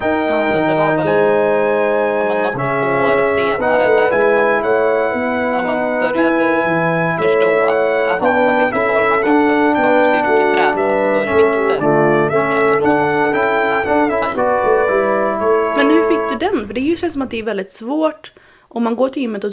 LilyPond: <<
  \new Staff \with { instrumentName = "trumpet" } { \time 4/4 \tempo 4 = 117 g''2 gis''2~ | gis''4 e''2 fis''4 | gis''4 fis''2. | gis''2 e''4 fis''4 |
g''4 e''4 fis''4 g''4 | fis''4 e''2 d''4 | e''4 fis''4 g''4 fis''8 e''8 | d''2 cis''2 | }
  \new Staff \with { instrumentName = "horn" } { \time 4/4 ais'2 c''2~ | c''4 gis'2 b'4~ | b'4 cis''4 b'2~ | b'2 cis''2 |
b'4 a'2 b'4 | fis'4 b'4 a'8 g'8 f'4 | a'1 | b'2 a'2 | }
  \new Staff \with { instrumentName = "trombone" } { \time 4/4 dis'1~ | dis'4 cis'2 dis'4 | e'2. dis'4 | e'1 |
d'4 e'4 d'2~ | d'2 cis'4 a4 | cis'4 d'4 e'4 d'8 e'8 | fis'4 e'2. | }
  \new Staff \with { instrumentName = "tuba" } { \time 4/4 dis'4 dis4 gis2~ | gis4 cis4 cis'4 b8 a8 | gis4 a4 b2 | e'4 e4 a2 |
b4 cis'4 d'4 b4 | a4 g4 a4 d4 | a4 d'4 cis'4 d'8 cis'8 | b8 a8 g4 a2 | }
>>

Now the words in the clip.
Ja. Men det var väl ja, men något år senare där jag liksom ja, men började förstå att aha, men vill du forma kroppen då ska du styrketräna. Alltså då är det vikter som gäller och då måste du liksom lära dig att ta i. Men hur fick du den? För det känns som att det är väldigt svårt om man går till gymmet och